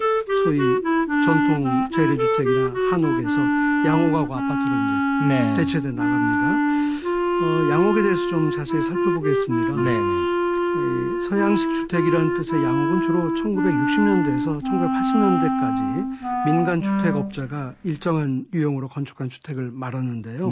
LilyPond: \new Staff \with { instrumentName = "clarinet" } { \time 4/4 \tempo 4 = 111 a'8 g'8 fis'8 e'8 d'4 c'8 e'8 | a'8 g'8 fis'8 e'8 d'2 | cis'2. d'4~ | d'4 f'2. |
e'8 f'8 g'8 e'8 f'2~ | f'4 e'4 f'4 e'4~ | e'4 d'2 c'4~ | c'2 b4 g4 | }